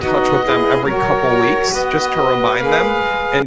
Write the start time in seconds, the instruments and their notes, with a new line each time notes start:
0.00 double bass B3, saxophone D#4, violin F#4, oboe D#5
0.43 saxophone E4, violin G#4
0.85 double bass F#3, saxophone F#4, violin A#4, oboe C#5
1.72 double bass B3, violin B4, oboe D#5
2.58 double bass A#3, saxophone G#4, oboe F5
2.99 double bass G#3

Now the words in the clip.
touch with them every couple weeks just to remind them and